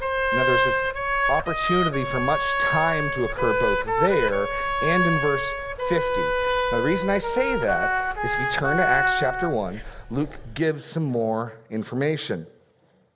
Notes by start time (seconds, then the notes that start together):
0.00 C5
0.94 C#5
1.45 D#5
1.92 C#5
3.36 B4
3.86 A4
4.08 B4
4.31 C#5
5.78 B4
7.22 A#4
7.66 F#4
8.16 G#4
8.62 F#4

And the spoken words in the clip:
In other words, this opportunity for much time to occur both there and in verse 50. Now, the reason I say that is if you turn to Acts chapter 1, Luke gives some more information.